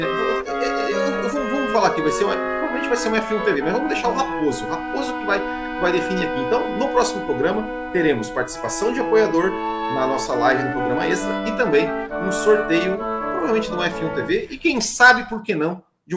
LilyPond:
<<
  \new Staff \with { instrumentName = "flute" } { \time 4/4 \tempo 4 = 134 dis''4 f''4 dis''2 | cis''4 dis''4 e''2 | fis''4 gis''4 fis''2~ | fis''1~ |
fis''2. gis''4~ | gis''4 a''2 fis''4~ | fis''4 e''2 d''4~ | d''4 cis''4 b'4 a'4 | }
  \new Staff \with { instrumentName = "oboe" } { \time 4/4 c''4 cis''2 c''4 | cis''4 gis'2 cis''4 | b'1~ | b'1~ |
b'1~ | b'4 cis''2 a'4 | b'2 a'8 g'8 fis'4~ | fis'4 e'4. d'8 cis'4 | }
  \new Staff \with { instrumentName = "clarinet" } { \time 4/4 g'4 gis'4 ais'4 gis'4~ | gis'8 fis'4. e'8 dis'8 a'4 | dis'4 e'4 dis'2~ | dis'1~ |
dis'2. e'4~ | e'2. d'4~ | d'2 cis'4 a4~ | a2 gis4 e4 | }
  \new Staff \with { instrumentName = "bassoon" } { \time 4/4 c'4 cis'4 g4 gis4 | ais4 c'4 cis'8 b8 a8 b8 | a8 gis8 fis8 e8 b2~ | b1~ |
b2. e'4 | e4 a2 d'8 cis'8 | b8 a8 g4 a4 d4~ | d4 a8 d8 e8 d,8 a,4 | }
>>